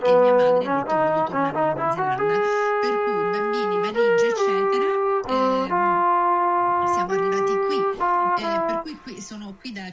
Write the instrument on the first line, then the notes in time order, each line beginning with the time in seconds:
trombone
0.00 B3
0.64 C#4
0.86 D#4
1.32 C#4
1.54 D#4
1.76 E4
1.97 F#4
2.18 G#4
3.94 A#4
4.37 G4
5.26 C4
5.69 F4
7.08 G4
7.99 F4
8.41 E4